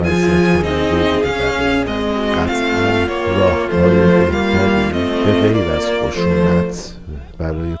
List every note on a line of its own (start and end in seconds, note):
0.00 0.61 F3
0.00 0.62 F4
0.00 2.15 G#4
0.00 0.63 G#5
0.61 1.23 C4
0.61 1.23 D#4
0.61 1.23 D#5
1.23 1.86 C#4
1.23 1.84 F5
1.86 2.47 G#3
1.86 3.08 C4
1.86 2.47 D#5
2.15 2.42 F#4
2.42 6.71 F4
2.42 3.08 F5
2.49 3.08 A3
3.08 3.69 A#3
3.08 3.68 A#3
3.08 3.69 C#5
3.68 4.28 F3
3.68 4.29 A3
3.68 4.31 C5
4.28 4.90 G3
4.28 4.92 A#3
4.28 4.92 F5
4.92 5.53 A3
4.92 5.52 C4
4.92 5.54 D#5
5.52 6.13 A#3
5.52 6.14 A#3
5.52 6.14 D5
6.14 6.77 F3
6.14 6.75 A3
6.14 6.75 C5